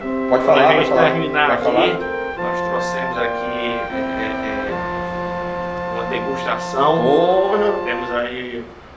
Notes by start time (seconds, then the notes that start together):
0.00 C4 G4 E5
1.58 A3 A4 F5
1.98 A#4 G5
2.35 F3 F4 C5 A5
3.13 A#3 D5 G5
3.89 C4 E4 C5
4.68 F3 F4 A5
7.04 F4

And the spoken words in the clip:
pode falar, a pode gente falar. terminar aqui, falar? nós trouxemos aqui é, é, é, uma degustação. Porra, Temos aí,